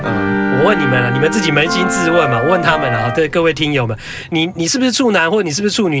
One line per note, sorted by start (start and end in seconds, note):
0.00 1.59 G3
0.00 1.08 D4
0.00 1.63 G4
0.00 1.62 A#4
1.08 1.61 D#4
1.62 2.13 A3
1.62 2.16 C4
1.62 2.69 F4
1.62 2.12 C5
2.12 2.66 A#3
2.12 3.23 A#3
2.12 2.65 D5
2.67 3.20 D#3
2.67 3.22 G4
2.67 3.22 D#5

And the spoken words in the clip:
嗯，我问你们啊，你们自己扪心自问嘛，我问他们啊，对各位听友们，你你是不是处男，或者你是不是处女？